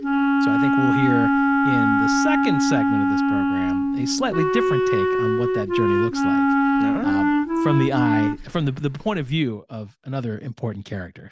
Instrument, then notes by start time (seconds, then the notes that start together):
clarinet
0.00 C#4
4.30 F#4
5.66 F4
6.10 C#4
7.00 D4
7.45 E4
7.89 D4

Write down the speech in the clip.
So I think we'll hear in the second segment of this program a slightly different take on what that journey looks like right. um, from the eye, from the, the point of view of another important character.